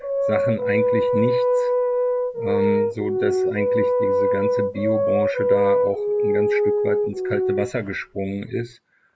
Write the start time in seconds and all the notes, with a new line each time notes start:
0.00 C#5
0.57 B4
2.34 A#4
2.97 F#4
3.54 B4
4.74 C#5
5.33 B4
5.92 G#4
7.12 F#4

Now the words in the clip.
Sachen eigentlich nichts, ähm, so dass eigentlich diese ganze Biobranche da auch ein ganz Stück weit ins kalte Wasser gesprungen ist.